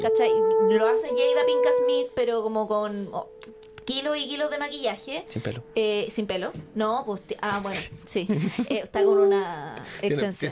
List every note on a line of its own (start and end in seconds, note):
0.00 1.05 A4
1.06 2.09 B4
2.09 8.94 A4
8.95 9.47 G4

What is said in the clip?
¿cachai? Lo hace Jada Pinkett Smith, pero como con oh, kilos y kilos de maquillaje. Sin pelo. Eh, sin pelo. No, pues. Ah, bueno, sí. Eh, está con una extensión.